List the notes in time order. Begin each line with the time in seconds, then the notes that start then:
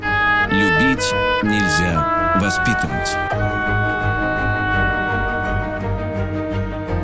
0.01 G#4
0.48 A4
0.97 B4
1.44 G#4
1.94 E4
2.42 F#4
2.87 G4
3.39 F#4